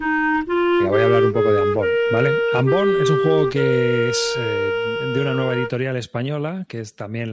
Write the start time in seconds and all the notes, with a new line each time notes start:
0.00 D#4
0.46 F4
0.89 G4
1.32 G#4
1.78 A#4
2.64 G4
3.54 A#4